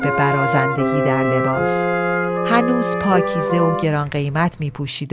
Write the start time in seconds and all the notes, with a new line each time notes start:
0.00 C#4 F4 G#4 F5
0.40 A#4
0.77 C4 G4 C5 E5
1.53 F3 G#4 F5
2.35 D5
3.08 G3 G4 B4
3.48 F4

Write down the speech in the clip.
به برازندگی در لباس. هنوز پاکیزه و گران قیمت می پوشید